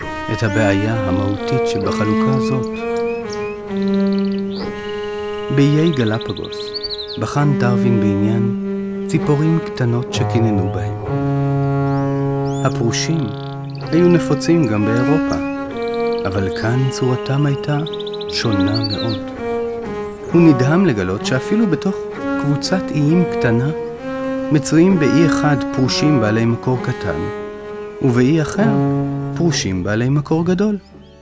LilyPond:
\new Staff \with { instrumentName = "double bass" } { \time 4/4 \tempo 4 = 65 dis'8 d'8 c'8 ais8 a4 ais8 gis8 | g4 gis2. | g2 gis4 gis,4 | cis2. c'4 |
cis'4 ais4 gis2 | cis'8 c'8 ais8 gis8 fis4 gis4 | cis'8 c'8 ais4 c'4 cis'4 | fis4 gis2 cis4 | }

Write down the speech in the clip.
את הבעיה המהותית שבחלוקה הזאת. באיי גלפגוס בחן דרווין בעניין ציפורים קטנות שקיננו בהם. הפרושים היו נפוצים גם באירופה, אבל כאן צורתם הייתה שונה מאוד. הוא נדהם לגלות שאפילו בתוך קבוצת איים קטנה, מצויים באי אחד פרושים בעלי מקור קטן, ובאי אחר פרושים בעלי מקור גדול.